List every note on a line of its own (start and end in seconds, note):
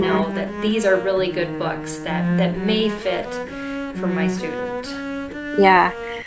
0.00 0.23 G#3
0.24 0.47 G3
0.47 0.70 G#3
0.70 1.16 A#3
1.18 2.08 D#3
2.08 2.54 F3
2.56 2.79 F#3
2.79 3.01 G#3
3.01 3.23 A#3
3.23 3.46 B3
3.49 3.94 C#4
3.94 4.38 F#3
4.38 4.84 B3
4.84 5.30 C#4
5.32 5.78 D4
5.81 6.22 A#3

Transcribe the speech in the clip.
know that these are really good books that that may fit for my student? Yeah.